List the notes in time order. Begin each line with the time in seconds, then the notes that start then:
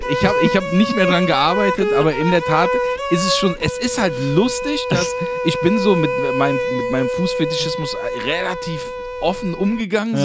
0.01 B4
0.59 C#5
1.47 B4
1.78 G#4
2.11 A#4
2.39 B4
2.97 C#5
3.60 B4